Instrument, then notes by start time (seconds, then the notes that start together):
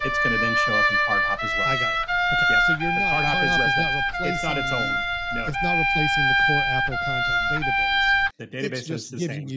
oboe
0.00 D5
1.37 E5
2.07 F5
2.79 G5
4.13 F5
5.53 G5
6.91 F5
7.61 G5